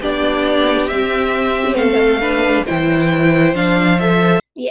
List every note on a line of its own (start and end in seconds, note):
0.00 0.90 B3
0.00 0.89 D4
0.00 1.76 G4
0.00 0.87 D5
0.87 1.74 C4
0.87 2.21 C4
0.87 1.75 E5
1.74 2.62 A3
1.74 2.21 A4
1.74 2.64 F5
2.21 2.65 D4
2.21 2.65 B4
2.66 3.53 E3
2.66 3.54 E4
2.66 4.40 C5
2.66 3.54 G5
3.53 4.40 F3
3.53 3.98 D4
3.53 3.99 F5
3.99 4.40 A4
3.99 4.40 E5